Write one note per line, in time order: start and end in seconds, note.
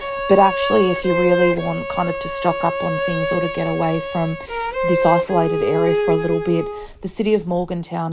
0.00 1.03 C#5
1.03 1.56 C5
1.57 4.47 C#5
4.47 4.72 A#4
4.72 5.25 C5
5.28 6.86 G#4